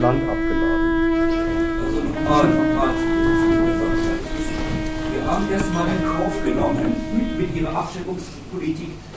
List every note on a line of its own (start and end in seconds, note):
0.00 2.12 E4
2.14 2.80 D#4
2.80 4.22 E4
4.24 7.76 D#4